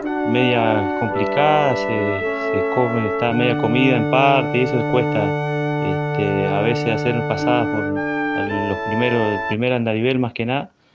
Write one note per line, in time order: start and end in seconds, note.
0.00 1.09 D4
0.00 2.22 D4
0.00 1.08 F#4
0.00 1.14 F#5
1.08 2.17 G3
1.08 2.17 B4
1.08 3.30 E5
2.17 3.27 A3
2.17 3.31 C#4
2.17 9.54 A4
3.28 7.37 D3
3.28 8.48 D4
3.28 7.93 F#5
7.38 8.47 D4
7.94 8.48 G5
8.48 9.54 C#4
8.48 9.54 E4
8.48 9.54 A5